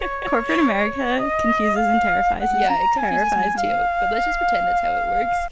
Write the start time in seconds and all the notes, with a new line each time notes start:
0.00 C#5
1.18 D#5
1.75 F5
2.39 F#5
2.68 A#5
2.97 G#5
3.56 F5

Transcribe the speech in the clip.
Corporate America confuses and terrifies. Us. Yeah, it confuses terrifies me too. But let's just pretend that's how it works.